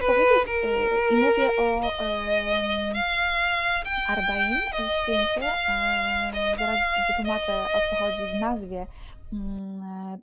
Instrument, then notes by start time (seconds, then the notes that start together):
violin
0.00 B4
0.46 A#4
1.82 D#5
2.93 F5
3.84 G5
4.72 D#5
5.41 F5
6.33 D#5
6.57 F5
7.24 D#5